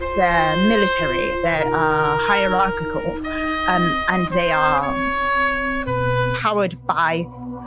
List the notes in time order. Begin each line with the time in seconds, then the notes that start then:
0.00 C5
1.58 A#4
3.23 D#5
4.30 C5
4.81 C#5
5.85 B4